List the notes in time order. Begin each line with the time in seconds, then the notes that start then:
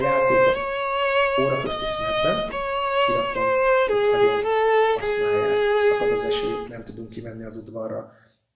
0.00 C5
0.54 C#5
1.66 D#5
2.51 C#5
3.34 C5
3.88 G#4
4.43 A4
5.00 G#4